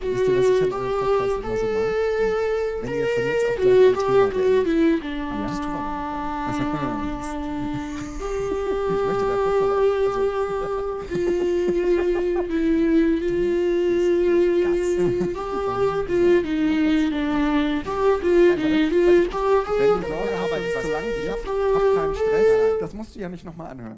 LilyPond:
\new Staff \with { instrumentName = "viola" } { \time 4/4 \tempo 4 = 84 fis'4 g'4 a'2 | ais'4 fis'8 g'8 fis'8 e'8 d'4~ | d'2.~ d'8 g'8~ | g'2.~ g'8 f'8~ |
f'4. e'4 f'4.~ | f'4. g'4 f'8 dis'4 | d'4 g'8 f'8 dis'8 f'8 g'8 gis'8 | ais'2 g'4 a'4 | }